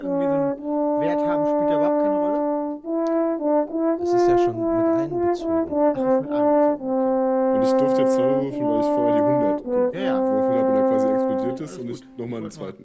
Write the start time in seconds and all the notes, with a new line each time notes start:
0.00 C#4
0.57 D4
2.84 E4
3.39 D4
3.70 E4
3.98 F4
4.52 E4
5.10 F4
5.39 E4
5.70 D4
5.94 C4
6.23 D4
6.78 C4
8.50 D4
9.64 B3
9.93 C4